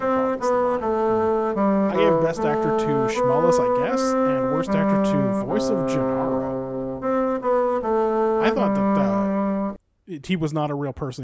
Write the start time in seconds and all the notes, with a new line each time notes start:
0.00 C4
0.40 B3
0.80 A3
1.54 G3
1.92 E3
2.36 A3
3.13 B3
3.87 C4
4.66 G3
5.47 C3
7.00 C4
7.41 B3
7.81 A3
8.56 G3